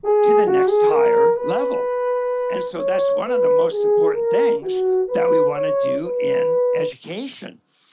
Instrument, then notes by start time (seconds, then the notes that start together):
horn
0.03 G#4
0.46 F#4
0.67 G#4
0.90 A#4
1.36 B4
2.75 C#5
3.25 B4
3.71 G#4
4.13 A#4
4.62 F#4
5.08 B4
5.53 C#5
6.03 B4